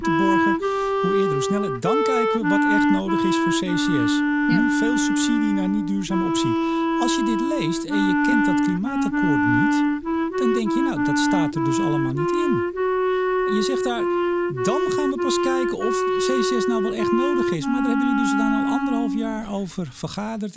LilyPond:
\new Staff \with { instrumentName = "clarinet" } { \time 4/4 \tempo 4 = 99 e'4 g'2 a'4 | d'4 e'4 d'2~ | d'2 e'2~ | e'4 d'4. cis'8 d'4~ |
d'8 e'8 fis'8 e'8 d'4 e'4 | f'4 fis'2 f'4 | fis'4 f'4 fis'2 | f'4 cis'2. | }